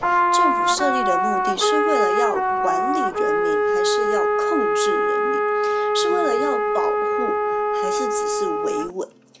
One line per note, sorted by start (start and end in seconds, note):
0.01 0.78 F4
0.78 1.56 F#4
1.60 2.34 G#4
2.34 3.13 F#4
3.14 8.86 G#4